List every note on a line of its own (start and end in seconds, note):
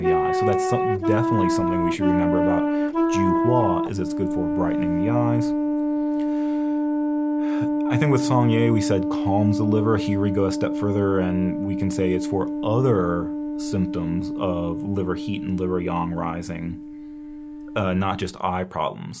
0.00 0.97 F#4
0.98 1.94 E4
1.96 2.90 D4
2.90 3.87 E4
3.89 18.38 D4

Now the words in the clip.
the eye. So that's definitely something we should remember about Juhua is it's good for brightening the eyes. I think with Sangye, we said calms the liver. Here we go a step further and we can say it's for other symptoms of liver heat and liver yang rising, uh, not just eye problems.